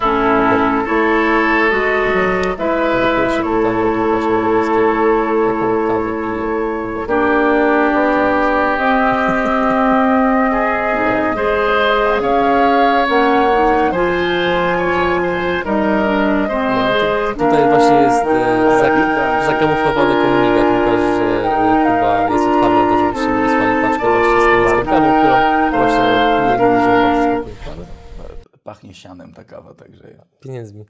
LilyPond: <<
  \new Staff \with { instrumentName = "flute" } { \time 4/4 \tempo 4 = 70 a'4 cis''4 dis''4 e''4 | cis''1~ | cis''16 d''2 dis''4.~ dis''16~ | dis''2~ dis''16 f''4 fis''8.~ |
fis''16 gis''2 dis''4.~ dis''16~ | dis''16 f''4 g''2 gis''8.~ | gis''4 g''8 f''8 ais''4 a''4~ | a''4 g''4 f''2 | }
  \new Staff \with { instrumentName = "oboe" } { \time 4/4 e'4 a'2 b'4 | a'1~ | a'16 g'2.~ g'8.~ | g'16 gis'4 c''4 cis''4.~ cis''16~ |
cis''16 c''4 cis''8 c''8 ais'4 c''8.~ | c''16 ais'2.~ ais'8.~ | ais'2. a'4 | d''4 ais'4 c''4 ais'4 | }
  \new Staff \with { instrumentName = "clarinet" } { \time 4/4 cis'4 e'4 fis'4 e'4~ | e'1~ | e'16 d'2 c'4.~ c'16~ | c'8. dis'8 gis'2 cis'8 dis'16~ |
dis'16 f'2 dis'8 d'8 c'8 gis'16~ | gis'16 d'4 dis'2 f'8.~ | f'4 dis'4 f'4 dis'4 | f'4 dis'2 d'4 | }
  \new Staff \with { instrumentName = "bassoon" } { \time 4/4 a,4 a4 gis8 fis8 gis4 | a1~ | a16 ais4 b4 c'4.~ c'16~ | c'4~ c'16 gis4 cis'4 ais8.~ |
ais16 f2 g4 gis8.~ | gis16 ais4 dis4 dis'4 d'8.~ | d'4 dis'4 d'4 c'4 | ais4 dis'4 a4 ais4 | }
>>